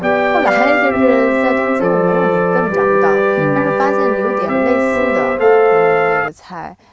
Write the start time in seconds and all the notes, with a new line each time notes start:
0.00 B3 G4 D5 G5
0.46 F5
0.91 C4 C5 E5
1.79 F3 A4 D5
2.68 G3 G4 B4
4.48 C4 C5 E5
4.93 B3
5.38 A3 A4 F5